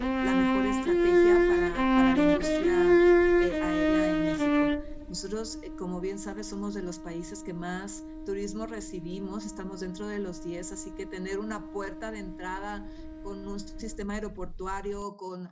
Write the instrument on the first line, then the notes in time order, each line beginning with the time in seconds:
viola
0.00 C4
0.85 F4
1.75 C4
2.16 D4
2.42 D#4
2.62 F4
3.51 D#4
4.38 D4
4.81 D#4